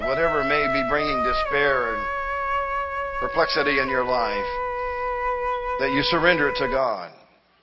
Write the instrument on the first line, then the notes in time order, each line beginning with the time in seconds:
flute
0.00 E5
0.96 D#5
1.45 C#5
3.87 B4